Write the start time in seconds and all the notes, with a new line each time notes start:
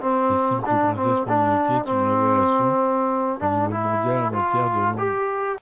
0.00 C4
0.65 D4
0.96 C4
1.28 D4
1.85 C4
3.39 D4
3.70 E4
4.32 F4
4.98 G4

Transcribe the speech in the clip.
estime que Princesse Mononoke est une révélation au niveau mondial en matière de long